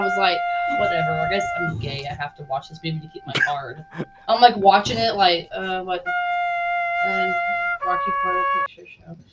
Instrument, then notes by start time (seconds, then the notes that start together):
trumpet
0.00 F5
1.73 G5
6.05 F5
7.80 C#5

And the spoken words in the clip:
was like, "Whatever. I guess I'm gay. I have to watch this movie to keep my card." I'm like watching it, like, uh, what? And Rocky Horror Picture Show.